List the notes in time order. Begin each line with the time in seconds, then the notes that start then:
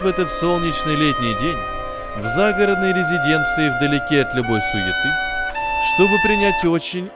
0.00 D#5
2.22 F5
4.42 F#5
5.54 A5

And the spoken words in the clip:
в этот солнечный летний день в загородной резиденции вдалеке от любой суеты, чтобы принять очень